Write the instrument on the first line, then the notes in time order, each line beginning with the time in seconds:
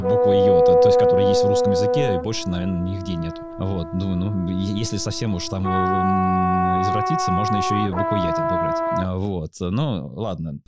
trombone
0.00 B3
2.24 E4
5.63 F#4
7.96 E4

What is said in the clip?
буква Йо, то, то есть, которая есть в русском языке, и больше, наверное, нигде нету. Вот, думаю, ну, если совсем уж там извратиться, можно еще и букву Ять обыграть. А, вот, ну, ладно.